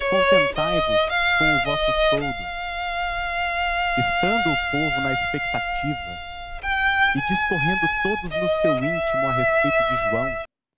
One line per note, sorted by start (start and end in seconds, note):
0.00 0.53 C#5
0.55 1.09 D#5
1.09 1.64 F5
1.65 2.20 D#5
2.20 6.61 F5
6.62 7.16 G5
7.16 8.26 G#5
8.30 8.81 D#5
8.81 10.45 E5